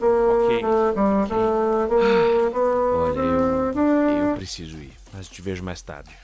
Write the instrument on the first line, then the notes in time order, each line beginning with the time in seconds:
bassoon
0.00 A#3
0.61 A3
0.95 G3
1.29 A3
1.88 A#3
2.52 B3
3.14 C4
3.74 D4